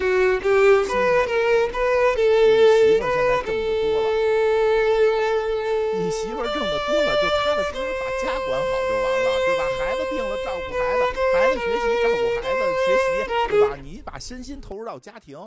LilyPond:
\new Staff \with { instrumentName = "violin" } { \time 4/4 \tempo 4 = 140 fis'4 g'4 b'4 ais'4 | b'4 a'2 b'4 | a'1~ | a'2. d''4~ |
d''2 c''2~ | c''1~ | c''4 b'4 c''4 ais'4~ | ais'4 c''2 ais'8 gis'8 | }